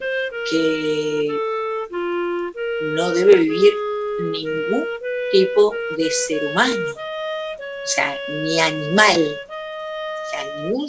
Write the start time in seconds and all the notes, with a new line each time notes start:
0.00 C5
0.31 A#4
1.26 A4
1.89 F4
2.53 A#4
3.46 G#4
4.42 A#4
5.01 B4
5.69 A#4
5.99 B4
6.30 C#5
6.63 A#4
6.95 D#5
7.58 C#5
9.48 D#5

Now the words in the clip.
que no debe vivir ningún tipo de ser humano, o sea, ni animal, o sea, ningún